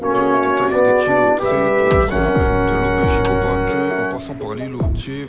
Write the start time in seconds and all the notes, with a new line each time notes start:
0.00 A#3 C#4 F#4 C#5
0.70 B3 D5
1.06 D4
1.38 G3 G4 B4 E5
2.09 F#3 C#4 A#4 F#5